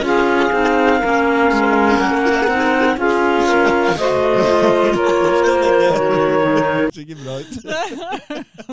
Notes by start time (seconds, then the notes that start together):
0.00 C#4 F4 G#4 F5
0.51 C4 D#4
0.98 A#3 C#4 A#4
1.51 G#3
1.99 A#3 F#5
2.47 C4 D#4
2.96 C#4 F4 G#4 F5
3.47 A#4
3.96 A3 F#4 C5 D#5
4.45 F4
4.93 A#3 A#4 C#5
5.44 C5
5.89 D#3 F#4 C#5
6.41 D#4